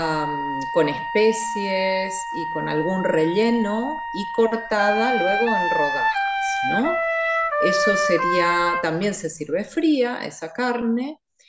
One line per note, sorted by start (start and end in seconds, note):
0.00 4.77 A#5
4.78 5.46 G5
5.46 6.14 A5
6.14 6.82 G5
6.83 7.51 E5
7.51 8.18 D5
8.18 8.86 C5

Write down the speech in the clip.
con especies y con algún relleno y cortada luego en rodajas, ¿no? Eso sería, también se sirve fría, esa carne.